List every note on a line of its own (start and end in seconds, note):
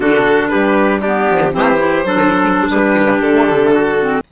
0.00 0.51 D3
0.00 1.02 D4
0.00 0.50 F#4
0.00 0.48 A4
0.48 1.30 G3
0.48 1.01 G4
0.48 0.99 B4
1.01 1.52 B3
1.01 1.52 D4
1.01 1.52 G4
1.30 1.53 F3
1.52 2.04 E3
1.52 1.77 C4
1.52 2.06 G4
1.52 2.70 C5
1.78 2.04 E4
2.04 2.68 F#3
2.04 3.98 D4
2.04 2.70 A4
2.69 3.20 G3
2.69 3.73 G4
2.69 3.21 B4
3.20 4.21 D3
3.20 4.21 A4
3.73 4.21 F#4
4.00 4.21 C4